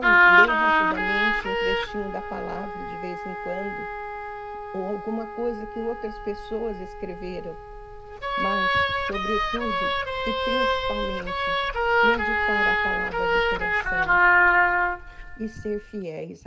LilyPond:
\new Staff \with { instrumentName = "oboe" } { \time 4/4 \tempo 4 = 128 f'4 dis'4 gis'4 ais'4 | gis'1~ | gis'1~ | gis'1~ |
gis'4. cis''2 dis''8~ | dis''8 cis''4 c''2~ c''8 | cis''4 ais'4 gis'2 | ais'4 gis'8 fis'8 f'2 | }